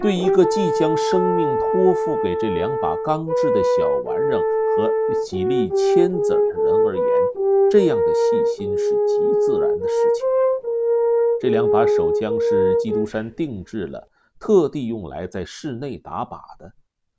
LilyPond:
\new Staff \with { instrumentName = "horn" } { \time 4/4 \tempo 4 = 147 fis'8 g'8 a'2.~ | a'1 | b'2 a'2~ | a'4 fis'4 g'4 gis'4 |
a'4 b'4 g'4 ais'4~ | ais'4 gis'2. | ais'4 c''4 ais'2 | gis'2 ais'4. gis'8 | }